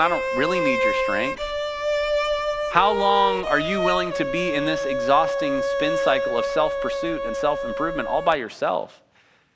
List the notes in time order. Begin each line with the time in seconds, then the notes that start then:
0.00 C5
1.37 D5
2.75 A#4
3.42 D#5
4.10 C#5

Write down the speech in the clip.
I don't really need your strength. How long are you willing to be in this exhausting spin cycle of self pursuit and self improvement all by yourself?